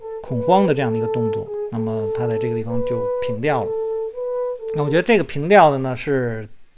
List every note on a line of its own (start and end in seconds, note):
0.00 0.24 A4
0.25 0.73 B4
0.73 1.45 A4
1.45 1.70 G#4
1.73 2.66 A4
2.66 3.38 B4
3.42 4.13 A4
4.13 4.59 B4
4.59 5.07 A4